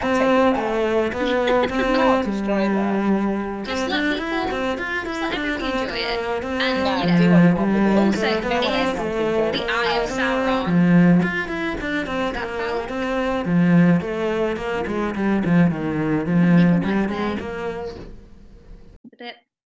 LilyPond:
\new Staff \with { instrumentName = "cello" } { \time 4/4 \tempo 4 = 107 c'4 a4 b4 c'4 | g2~ g8 c'8 d'8 e'8 | c'8 f'8 e'8 d'8 c'8 ais4 c'8~ | c'8 f4 g4 a8 b8 c'8 |
a4 ais4 c'4 f4 | f'8 e'8 d'8 c'8 ais4 c'4 | f4 a4 ais8 gis8 g8 f8 | dis4 f4 g8 gis8 ais4 | }